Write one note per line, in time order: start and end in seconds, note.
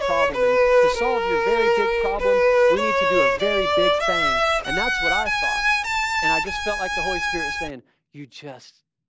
0.00 0.31 C#5
0.34 0.94 B4
0.94 2.17 A#4
2.19 2.77 B4
2.77 3.38 C#5
3.39 4.00 D5
4.00 4.61 E5
4.64 5.25 F#5
5.25 5.84 G#5
5.84 6.45 A5
6.46 7.69 G#5